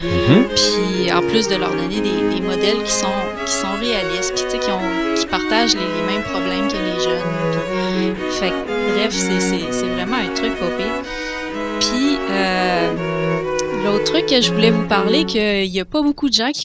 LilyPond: <<
  \new Staff \with { instrumentName = "violin" } { \time 4/4 \tempo 4 = 125 cis''4 c''8 ais'2~ ais'8 | gis'4 dis''2 e''4 | fis''4 dis''4 e''4 fis''4 | e''2 dis''4 cis''4~ |
cis''4 dis''4 f''4 fis''4 | dis''4 fis''8 e''8 dis''8 e''8 fis''4 | e''2 dis''4 cis''4 | b'2 cis''4 a'4 | }
  \new Staff \with { instrumentName = "violin" } { \time 4/4 gis'2. g'4 | dis'4 gis'4 c''4 cis''4~ | cis''4. b'8 ais'8 gis'8 fis'4 | b'4 cis''4. b'4. |
ais'8 gis'8 fis'4 gis'4 ais'4 | fis'2. b'4~ | b'4 fis'4. gis'8 ais'4 | b'8 ais'8 a'4 gis'4 fis'4 | }
  \new Staff \with { instrumentName = "viola" } { \time 4/4 f'4 dis'4 f'4 dis'8 cis'8 | c'2 gis'2 | fis'2 e'4 dis'4~ | dis'4 cis'4 dis'8 fis'8 gis'4 |
fis'8 e'8 dis'8 cis'8 b4 cis'4 | b4 cis'4 b8 cis'8 dis'4~ | dis'4 cis'4 dis'8 e'8 fis'4~ | fis'2 cis'2 | }
  \new Staff \with { instrumentName = "cello" } { \time 4/4 f8 g8 gis4 cis4 dis4 | gis,4 gis2 cis'4 | ais4 b4 cis'4 dis'4 | gis4 ais4 b4 e4 |
fis4 b8 ais8 gis4 fis4 | b,4 ais4 b4 dis'4 | gis4 ais4 b4 e4 | dis2 f4 fis4 | }
>>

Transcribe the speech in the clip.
Mm-hmm. Puis en plus de leur donner des, des modèles qui sont qui sont réalistes, puis tu sais qui ont qui partagent les, les mêmes problèmes que les jeunes. Puis fait que, bref, c'est, c'est, c'est vraiment un truc popé. Puis euh, L'autre truc que je voulais vous parler, qu'il n'y a pas beaucoup de gens qui